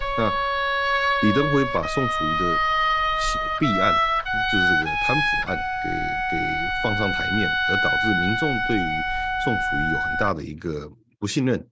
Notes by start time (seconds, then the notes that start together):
0.00 C#5
1.82 D#5
3.61 E5
4.25 F#5
4.85 G#5
5.47 F#5